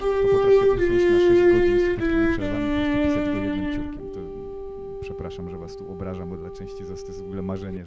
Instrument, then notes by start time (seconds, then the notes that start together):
viola
0.00 G4
0.77 F4
1.99 E4
2.39 D4
3.98 G4